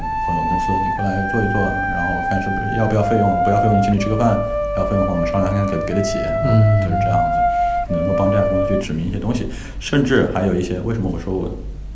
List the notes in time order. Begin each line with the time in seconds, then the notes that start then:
0.00 A5
0.97 G5
2.96 F5
3.97 D5
5.89 E5
6.89 F5
7.87 D5